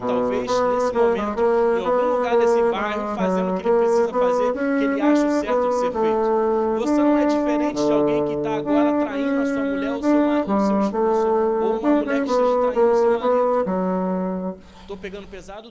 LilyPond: \new Staff \with { instrumentName = "bassoon" } { \time 4/4 \tempo 4 = 132 b,4 b4 ais8 gis8 ais4 | b4 ais4 gis4 fis4 | ais4 b4 cis'4 d'4 | b4 a2 d'4~ |
d'4 d2 d'4 | cis'2 d'4 g4 | a2 d'8 cis'8 b4 | ais4 b4 fis2 | }